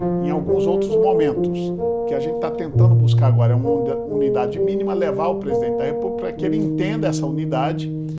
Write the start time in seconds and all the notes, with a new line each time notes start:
0.00 F3
0.47 G3
0.88 A3
1.36 F3
1.78 A#3
2.74 A#2
3.63 A#3
4.08 G#3
4.55 G3
5.48 A#3
6.36 D#3